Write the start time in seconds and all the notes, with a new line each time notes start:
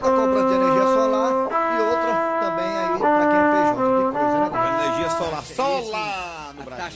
0.01 C4
1.50 E4
3.02 D4
3.76 C4
4.13 D4
4.53 E4